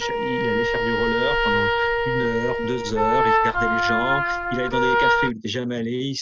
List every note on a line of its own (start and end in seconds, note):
0.00 2.91 A#4
2.95 3.53 A4
3.53 4.70 F4
4.71 5.30 A#4